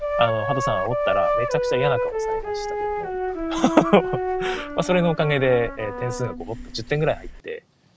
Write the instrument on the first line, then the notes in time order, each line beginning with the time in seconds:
flute
0.00 D5
0.26 C#5
0.89 D5
1.49 B4
2.11 A4
2.43 G#4
3.03 F#4
3.35 E4
3.93 F#4
4.55 D4
5.18 C#4
5.77 B3